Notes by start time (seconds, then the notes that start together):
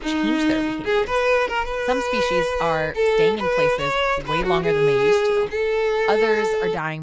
0.02 D#4
0.84 G#4
1.06 B4
1.48 A#4
1.65 B4
2.95 A4
3.39 B4
3.78 C#5
4.26 B4
4.43 F#4
4.62 G#4
5.50 A4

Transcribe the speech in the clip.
change their behaviors. Some species are staying in places way longer than they used to. Others are dying